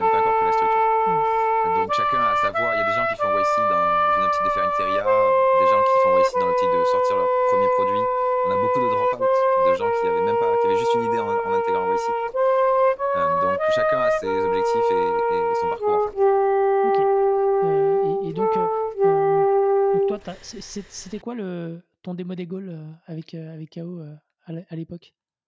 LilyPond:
\new Staff \with { instrumentName = "saxophone" } { \time 4/4 \tempo 4 = 95 a'2. d''4 | e''4 d''2. | c''2 b'2~ | b'2~ b'8 c''4 ais'8~ |
ais'2.~ ais'8 c''8~ | c''8 cis''4 dis''4 ais'4.~ | ais'4 gis'8 g'2~ g'8~ | g'4 a'4 g'2 | }